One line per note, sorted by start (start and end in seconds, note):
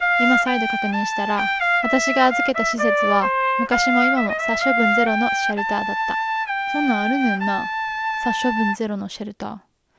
0.00 0.46 F5
0.46 0.92 G5
0.92 1.38 A5
1.38 1.60 G5
1.60 1.83 F5
1.83 2.29 E5
2.30 2.53 F5
2.54 2.77 E5
2.78 3.21 D5
3.21 3.68 C5
3.70 4.16 F5
4.16 4.28 E5
4.28 4.38 D#5
4.38 4.60 E5
4.60 5.06 F5
5.06 5.52 G5
5.56 6.47 A5
6.47 7.39 G5
7.40 8.76 A5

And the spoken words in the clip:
今再度確認したら、私が預けた施設は昔も今も殺処分ゼロのシェルターだった。そんなんあるねんな。殺処分ゼロのシェルター。